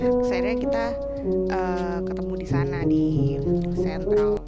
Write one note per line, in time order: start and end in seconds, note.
0.00 0.62 B3
0.62 1.23 C#4
1.23 2.48 F#3
2.49 2.81 C#3
2.81 3.12 D#3
3.15 3.45 C#3
3.45 3.76 F3
3.77 4.05 F#3
4.05 4.37 G#3